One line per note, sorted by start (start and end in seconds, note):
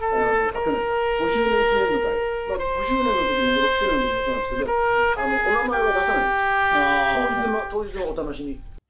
0.00 0.52 A4
0.53 2.58 A#4
2.58 4.65 C5
4.66 5.16 A#4
5.16 5.68 G#4
5.71 7.78 G4